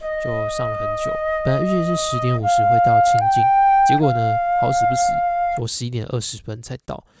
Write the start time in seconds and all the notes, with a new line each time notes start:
0.00 D#5
2.41 F5
3.20 G5
4.01 F5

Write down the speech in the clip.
就上了很久。本来预计是十点五十会到清境。结果呢，好死不死，我十一点二十分才到，